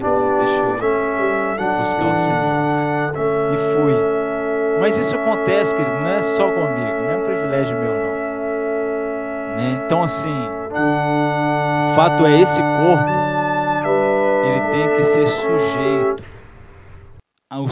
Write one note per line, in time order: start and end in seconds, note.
0.00 0.79 B3
0.00 0.78 D4
0.00 0.78 G4
0.00 0.81 D5
0.79 1.18 A3
0.79 1.57 C#4
0.79 13.84 A4
0.79 1.58 E5
1.18 1.57 G3
1.57 1.96 F#3
1.57 3.12 D4
1.57 3.14 F#5
1.97 2.34 E3
2.34 3.12 D3
3.14 10.76 A3
3.14 10.70 C#4
3.14 10.74 E5
10.70 15.37 D4
10.70 13.06 F#5
10.76 13.07 D3
13.06 13.84 F#3
13.06 13.83 A5
13.83 14.62 G3
13.83 14.61 B4
13.83 16.17 E5
14.61 16.18 A3
14.61 15.78 A4
15.41 16.19 C#4
15.81 16.20 G4